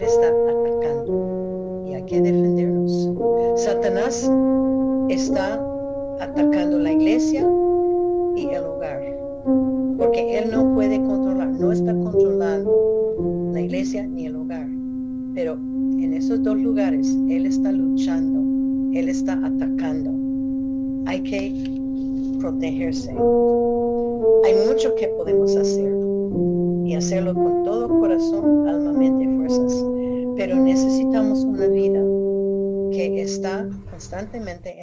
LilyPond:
\new Staff \with { instrumentName = "tuba" } { \time 4/4 \tempo 4 = 57 ais4 fis4 f4 ais4 | c'4 cis'4 d'8 dis'8 f'4 | cis'4 c'8 ais8 c'4 f8 g8 | a8 f8 c'2.~ |
c'1~ | c'2 ais4 a4 | g4 f4 f'8 e'8 d'8 c'8 | b4 c'4 g2 | }